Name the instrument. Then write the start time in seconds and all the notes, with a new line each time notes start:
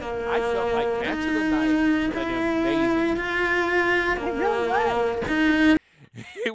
cello
0.00 A#3
1.05 D#4
2.13 E4
3.16 F4
4.16 A#3
5.27 D#4